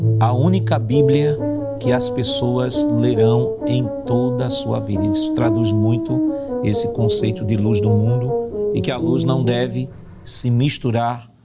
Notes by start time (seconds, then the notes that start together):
0.00 A2
0.92 A3
1.39 D4
1.57 C#4
1.83 B3
2.25 C#4
2.73 D4
3.13 A3
3.61 D4
3.82 C#4
4.06 B3
4.47 C#4
4.94 D#4
5.41 E4
6.07 D#4
6.27 C#4
6.48 B3
6.72 A#3
6.96 G#3
7.19 F#3
7.63 G#3
7.86 A#3
8.06 B3
8.27 A#3
8.52 G#3
8.74 F#3
8.98 E3
9.42 F#3